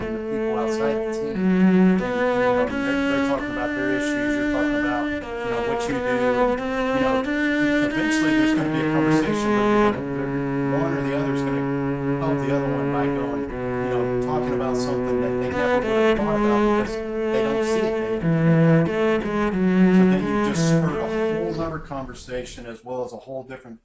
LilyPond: \new Staff \with { instrumentName = "cello" } { \time 4/4 \tempo 4 = 89 a2 fis4 b4 | cis'4 d'2~ d'8. ais16~ | ais8. b4 c'4 d'4 dis'16~ | dis'8. dis4 gis4 cis4~ cis16~ |
cis1 | b,2. b8 a8 | gis4 a2 e4 | a8 gis8 fis4 gis8 e8 a4 | }